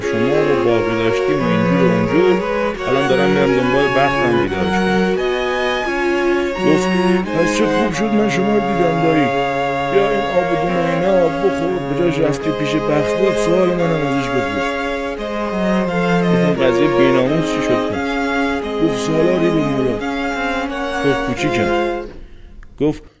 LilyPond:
<<
  \new Staff \with { instrumentName = "violin" } { \time 4/4 \tempo 4 = 87 cis''1 | fis''4 gis''4. fis''4 gis''8~ | gis''4. ais''4 gis''8 fis''8 f''8~ | f''1~ |
f''2 dis''2 | f''2 dis''4 f''8 dis''8 | cis''4 dis''4 f''4 dis''4~ | dis''4 f''4 fis''4 f''4 | }
  \new Staff \with { instrumentName = "violin" } { \time 4/4 gis'4 ais'4 b'4 ais'8 b'8 | cis''8 ais'8. b'16 cis''8. b'16 ais'4 dis''8~ | dis''8 cis''2 c''4 cis''8~ | cis''1~ |
cis''2 c''2 | cis''2 c''2 | ais'4 gis'2.~ | gis'2 cis''4 c''4 | }
  \new Staff \with { instrumentName = "viola" } { \time 4/4 f'4. fis'8 gis'2 | fis'2 f'8 fis'4.~ | fis'8 f'4 fis'8 f'8 dis'4 gis'8~ | gis'2. ais'4 |
gis'1~ | gis'2. a'4 | f'4 dis'4 cis'4 c'4~ | c'4 cis'2 f'4 | }
  \new Staff \with { instrumentName = "cello" } { \time 4/4 cis'8 c'8 ais4 f4 fis8 gis8 | ais8 fis8 cis'8 cis4 fis4 b8~ | b8 cis'4 fis4 gis4 cis8~ | cis2. ais8 c'8 |
cis'4 cis4 gis2 | cis'2 gis8 fis8 f4 | ais4 c'4 cis'4 gis4~ | gis4 cis'8 c'8 ais4 gis4 | }
>>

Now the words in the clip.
شما و باقی داشتیم و اینجور و اونجور. حالا دارم میرم دنبال بختم بیدارش کنم. گفت پس چه خوب شد من شما رو دیدم دایی. بیا این آب و دون و اینا بخور به جاش رفتی پیش بخته سوال منم ازش بپرس. گفت اون قضیه بیناموس چی شد پس؟ گفت سالاری به مولا. گفت کوچیکم. گفت